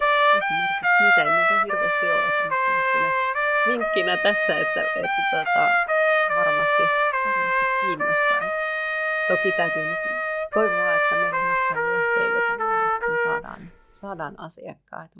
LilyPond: \new Staff \with { instrumentName = "trumpet" } { \time 4/4 \tempo 4 = 143 d''4 g''4 f''4 e''4 | d''2 c''2 | d''4 dis''2. | g''4 f''4 dis''4 d''4~ |
d''4 c''2 d''4 | dis''1~ | dis''4 d''2 c''4 | ais'2 a'4 ais'4 | }